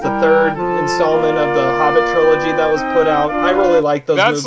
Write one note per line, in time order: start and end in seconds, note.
0.00 0.56 G3
0.00 0.55 E4
0.00 0.54 A#4
0.00 0.55 G5
0.54 1.10 F3
0.54 2.72 F4
0.54 1.08 A4
0.54 1.10 A5
1.10 2.18 A#3
1.10 2.74 D5
1.10 2.20 F5
2.18 2.72 B3
2.18 3.26 G5
2.72 3.27 C4
2.72 3.26 D#4
2.72 3.28 D#5
3.26 3.83 D4
3.26 3.83 F4
3.26 3.53 D5
3.26 3.81 F5
3.53 3.80 B4